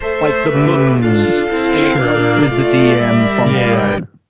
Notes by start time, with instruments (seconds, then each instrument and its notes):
0.00 cello A3, viola A4, violin C5 E5
0.48 viola G4, violin B4
1.00 cello D4, viola F4, violin A4 F5
1.50 cello C4, viola E4
1.99 cello A#3, viola D4, violin D5
2.50 cello A3, viola F4
2.99 cello G3, viola A#4, violin E5
3.52 violin F5
3.77 violin G5